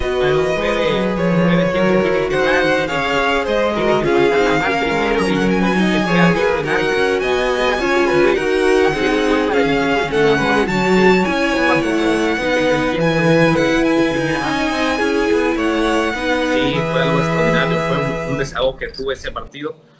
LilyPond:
<<
  \new Staff \with { instrumentName = "violin" } { \time 4/4 \tempo 4 = 104 dis''2 cis''2 | fis''4 f''4 dis''4 f''4~ | f''4 ais''16 fis''16 gis''2 fis''8~ | fis''8 gis''2 fis''4.~ |
fis''8 f''4 fis''4 a''4 gis''8~ | gis''8 fis''2 gis''4 fis''8 | gis''2. fis''4~ | fis''4 e''2. | }
  \new Staff \with { instrumentName = "violin" } { \time 4/4 b'2. ais'4 | c''4 cis''4 c''8 ais'8 gis'4 | ais'4.~ ais'16 b'16 dis''8 cis''8 b'8 ais'8~ | ais'8 dis''4 cis''8 b'8 ais'4 gis'8~ |
gis'4. a'8 b'8 cis''4.~ | cis''4. b'2~ b'8~ | b'4 dis''4 gis'4 cis''4 | b'1 | }
  \new Staff \with { instrumentName = "viola" } { \time 4/4 fis'4 gis'2 fis'4~ | fis'4 gis'4. fis'8 f'8 dis'8 | cis'2 dis'8 gis'4 fis'8~ | fis'4. f'4 fis'4 dis'8~ |
dis'8 cis'2 fis'4 e'8~ | e'4. dis'4 e'4.~ | e'4 dis'4 e'2 | dis'4 gis'2. | }
  \new Staff \with { instrumentName = "cello" } { \time 4/4 b8 ais8 gis8 fis8 f4 fis8 e'8 | dis'4 cis'4 gis4 cis'8 c'8 | ais8 gis8 fis4. f8 ais8 dis'8 | cis'8 b4 cis'4 dis'4 c'8~ |
c'8 cis'4 a8 gis8 fis4 cis'8 | b8 a4 b4 e4 e'8~ | e'8 dis'8 cis'8 c'8 cis'8 b8 a4 | b4 e2. | }
>>